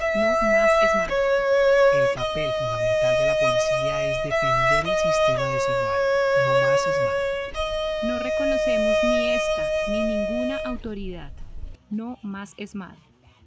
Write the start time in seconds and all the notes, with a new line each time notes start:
0.00 E5
1.09 C#5
2.18 D#5
4.30 E5
4.84 D#5
5.37 C#5
7.54 D#5